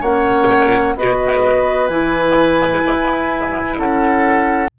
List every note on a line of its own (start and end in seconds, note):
0.00 0.95 A#3
0.00 0.97 C#4
0.00 0.94 C#5
0.00 0.96 F#5
0.96 1.89 B3
0.96 1.90 F#4
0.96 3.77 B4
0.96 1.87 D#5
1.87 2.82 E3
1.87 4.68 E4
1.87 3.75 G#5
2.83 3.77 E4
3.77 4.68 C#4
3.77 4.68 A4
3.77 4.68 F#5